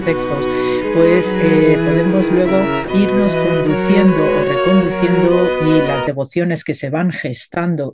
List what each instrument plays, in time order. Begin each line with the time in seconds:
0.00 cello B2, viola D#4, violin F#4 B4
0.82 cello G#3, violin G#4
1.24 cello F#3
1.63 cello E3, viola E4
2.05 cello D#3
2.43 cello C#3, violin A#4 E5
2.85 cello B2, viola F#4, violin B4 D#5
3.24 cello E3
3.66 cello F#3, violin A#4 C#5
4.06 cello G#3, violin B4
4.45 cello A#3, violin C#5
4.88 cello F#3, violin A#4
5.28 cello B3, violin B4 D#5
5.90 violin A#4